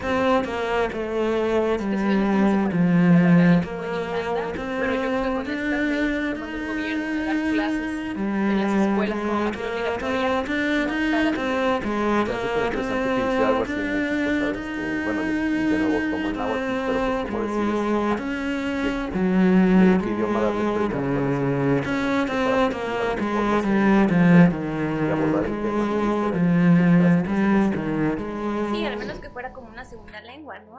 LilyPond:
\new Staff \with { instrumentName = "cello" } { \time 4/4 \tempo 4 = 66 c'8 ais8 a4 g4 f4 | ais4 c'4 d'4 dis'4~ | dis'4 g4 gis8 ais8 c'8 d'8 | dis'8 c'8 gis8 ais8 c'4 d'4 |
dis'2 c'4 gis4 | cis'4 fis4 gis4 cis4 | cis'8 c'8 ais8 gis8 g8 f8 dis4 | gis4 f4 g8 dis8 gis4 | }